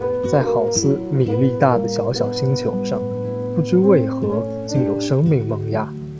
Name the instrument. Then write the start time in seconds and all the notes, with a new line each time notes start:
tuba
0.00 B3
0.43 A#3
0.81 F#3
1.27 B3
1.69 A#3
2.15 B3
3.82 C4
4.29 C#4
4.68 D4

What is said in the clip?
在好似米粒大的小小星球上，不知为何竟有生命萌芽，